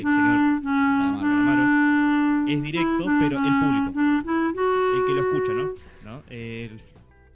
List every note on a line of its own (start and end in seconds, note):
0.00 0.61 D4
0.61 1.18 C#4
1.18 2.69 D4
2.72 3.02 E4
3.02 3.31 D4
3.31 3.91 C#4
3.92 4.22 D4
4.23 4.54 E4
4.54 5.75 F#4